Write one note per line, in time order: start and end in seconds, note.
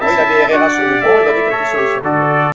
0.00 0.51 C#4
0.00 0.51 E4
0.00 0.50 E5
0.00 0.51 A5
0.50 1.01 D4
0.50 0.76 F#4
0.50 1.49 D5
0.50 1.01 F#5
0.77 1.03 G4
1.01 2.02 A3
1.01 1.27 A4
1.01 2.01 E5
1.27 1.51 E4
1.49 1.76 A4
1.49 2.00 C#5
1.76 2.01 G4
2.02 2.52 D3
2.02 2.52 F#4
2.02 2.52 A4
2.02 2.52 D5